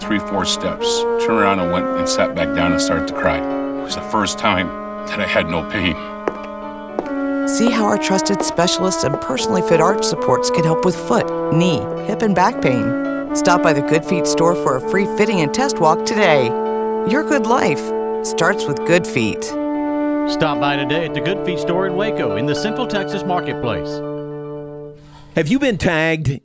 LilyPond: \new Staff \with { instrumentName = "bassoon" } { \time 4/4 \tempo 4 = 77 gis4 ais4 c'4 cis'4 | cis4 gis2.~ | gis4 cis'4 dis'4 e'4 | a4 b4 e2 |
cis'4 d'4 d4 a4~ | a1~ | a4 d'2 d4~ | d1 | }